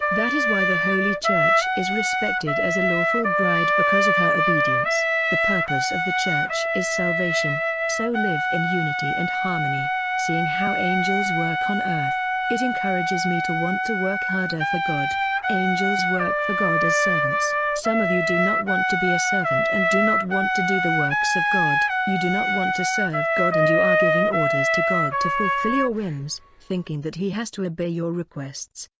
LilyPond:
\new Staff \with { instrumentName = "trumpet" } { \time 4/4 \tempo 4 = 74 d''4. e''8 fis''4 e''4 | d''2 e''4 fis''4 | e''2 fis''2~ | fis''1~ |
fis''2 g''4 fis''4 | d''2 e''4 fis''4 | e''4 fis''4 gis''4 fis''4~ | fis''8 e''8 dis''4 e''4 cis''4 | }